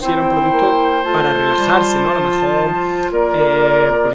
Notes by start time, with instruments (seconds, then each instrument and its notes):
0.00 bassoon C4, clarinet E4, oboe C5, flute G5
0.51 bassoon A#3
1.03 bassoon A3, clarinet F4, flute A5
1.57 bassoon G3
2.09 bassoon F3
3.11 bassoon A#3, oboe A#4, flute D5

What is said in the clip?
si era un producto para relajarse, ¿no? A lo mejor eh, por